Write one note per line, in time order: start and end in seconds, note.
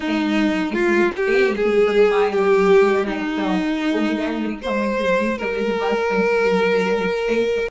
0.00 0.73 D#4
0.73 1.12 F4
1.16 1.54 G4
1.56 2.31 G#4
2.31 3.07 G4
3.07 4.60 D#4
4.62 5.37 C5
5.37 7.68 A#4